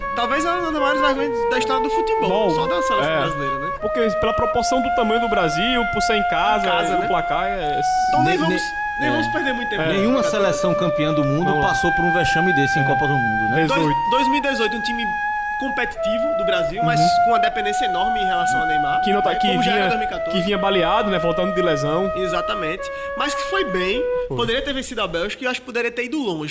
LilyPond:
\new Staff \with { instrumentName = "flute" } { \time 4/4 \tempo 4 = 79 cis''4 c''8 ais'8 a'4 ais'8 c''8 | cis''4 dis''4 f''2~ | f''2 fis''4 gis''4~ | gis''4 d''2 g''4~ |
g''2 ais''4 gis''4~ | gis''4 e''4 f''4 fis''4~ | fis''2~ fis''8 e''8 dis''4~ | dis''2 cis''4. b'8 | }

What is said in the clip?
Talvez é uma das maiores vergonhas da história do futebol, Bom, só da seleção é, brasileira, né? Porque pela proporção do tamanho do Brasil, por ser em casa, em casa né? placar é... Então nem vamos... Nem é. vamos perder muito tempo. É. Nenhuma seleção campeã do mundo passou por um vexame desse em é. Copa do Mundo, né? 18. 2018, um time competitivo do Brasil, mas uhum. com uma dependência enorme em relação a Neymar. Que, não tá, né? que, vinha, que vinha baleado, né? Voltando de lesão. Exatamente. Mas que foi bem. Foi. Poderia ter vencido a Bélgica e eu acho que poderia ter ido longe.